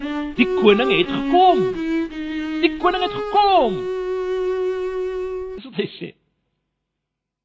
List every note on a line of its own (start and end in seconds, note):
0.00 0.35 D4
0.36 0.68 F#4
0.68 1.03 G4
1.05 1.38 C#4
1.38 1.73 F#4
1.74 2.09 E4
2.09 2.79 D#4
2.80 3.50 G#4
3.50 5.58 F#4